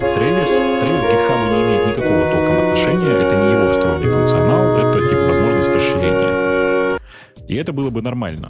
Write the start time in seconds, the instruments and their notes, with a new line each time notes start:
0.00 tuba C#4, horn F4, violin G#4, clarinet C#5
0.49 tuba C4
1.01 tuba A#3, violin A#4
1.50 violin G#4
1.98 tuba D#3, horn D#4, violin F#4, clarinet B4
2.50 tuba F3
2.98 tuba F#3, horn C#4, clarinet A#4
4.01 tuba B2, horn D#4, clarinet G#4
4.97 tuba C#3, horn C#4, violin F4
6.00 tuba F#3, violin F#4, clarinet A#4